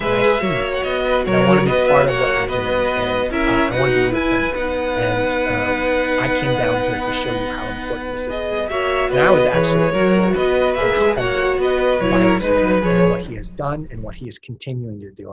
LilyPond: <<
  \new Staff \with { instrumentName = "violin" } { \time 4/4 \tempo 4 = 145 e''4.~ e''16 fis''16 dis''4 cis''4 | dis''8 e''8 fis''4 dis''2 | e''4 fis''4 gis''4 fis''4~ | fis''1~ |
fis''1 | dis''4 e''4 dis''4 cis''4~ | cis''4 dis''4 e''4 fis''4 | dis''4 cis''4 b'4 cis''4 | }
  \new Staff \with { instrumentName = "violin" } { \time 4/4 b'4 cis''4. b'8 ais'4 | b'4 cis''4 b'2 | ais'4 b'2.~ | b'1~ |
b'1~ | b'4 cis''4 b'2 | ais'4 b'2 cis''4 | b'4. ais'8 b'2 | }
  \new Staff \with { instrumentName = "viola" } { \time 4/4 gis'4 fis'2.~ | fis'1 | e'4 fis'4 e'4 dis'4~ | dis'1~ |
dis'1 | gis'4 fis'2 gis'4 | fis'2 gis'4 fis'4~ | fis'4 e'4 dis'4 gis'4 | }
  \new Staff \with { instrumentName = "cello" } { \time 4/4 gis4 ais4 b4 fis4 | b4 ais4 b2 | cis'4 dis'4 e'4 b4~ | b1~ |
b1~ | b4 ais4 b4 e4 | fis4 b4 ais8 gis8 ais4 | b4 fis4 gis8 fis8 f4 | }
>>